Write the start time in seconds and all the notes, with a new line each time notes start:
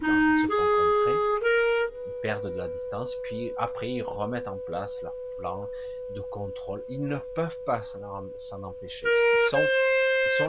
0.01 D#4
0.48 G#4
1.41 A#4
1.89 B4
9.03 A#4
9.53 C5